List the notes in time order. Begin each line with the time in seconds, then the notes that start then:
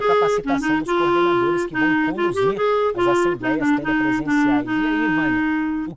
0.00 G#4
0.44 C#4
0.60 D#4
0.85 F4
1.71 D#4
2.14 F4
2.33 G4
2.55 G#4
2.94 F4
3.40 D#4
3.58 D4
3.81 D#4
4.23 D4
4.63 D#4